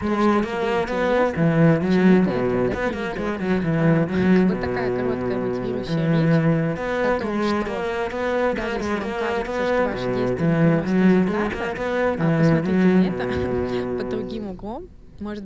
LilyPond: \new Staff \with { instrumentName = "cello" } { \time 4/4 \tempo 4 = 133 gis4 ais4 b4 e4 | fis4 b,4 b8 ais8 gis8 fis8 | e4 fis4 b,2~ | b,4 e2 b4 |
gis4 ais4 b4 ais8 gis8 | ais4 b4 b,4 e4 | fis4 gis8 ais8 b4 e4 | fis4 b,2. | }